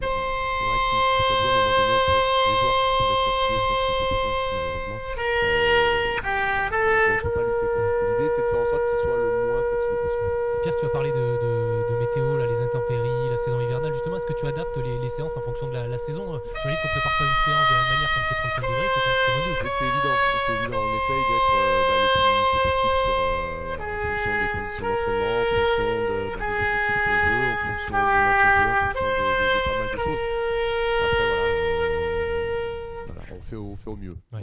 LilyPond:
\new Staff \with { instrumentName = "oboe" } { \time 4/4 \tempo 4 = 58 c''1~ | c''4 ais'4 g'8 a'8 ais'4~ | ais'1~ | ais'1 |
dis''2 c''4 cis''4 | c''2. gis'4 | ais'4. gis'4. g'4 | c''4 ais'2. | }